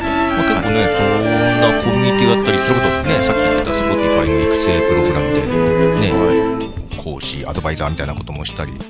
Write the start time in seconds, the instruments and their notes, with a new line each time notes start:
0.00 cello C#4, viola E4, violin E5 A5
0.29 violin G5
0.61 cello D4, viola A4, violin D5 F5
0.93 cello C4
1.21 cello A#3, viola D4, violin G5
1.53 cello A3
1.82 cello G3, viola G4, violin A#5
2.43 cello C4, violin E5 G5
3.03 cello A3, viola C4, violin C5 F5
3.35 viola D4
3.65 cello G#3, viola E4, violin B4 E5
3.97 violin D5
4.23 cello A3, violin A4 C5
4.87 cello D3, viola F4
5.15 viola D4
5.44 cello E3, viola B3, violin B4
5.51 violin G#4
5.74 viola C4
5.92 viola D4
6.06 cello A2, viola C4, violin E4 A4